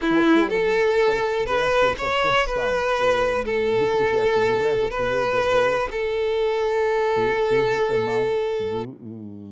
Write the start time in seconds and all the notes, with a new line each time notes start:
0.01 E4
0.49 A4
1.46 B4
1.98 C#5
2.46 B4
3.45 A4
4.90 B4
5.91 A4